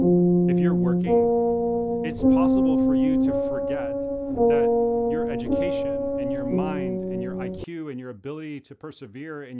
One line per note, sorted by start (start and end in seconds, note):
0.00 1.06 F3
1.06 2.15 A#3
2.22 3.25 C4
3.25 4.34 C#4
4.36 5.45 A#3
5.48 6.51 C#4
6.51 7.60 F#3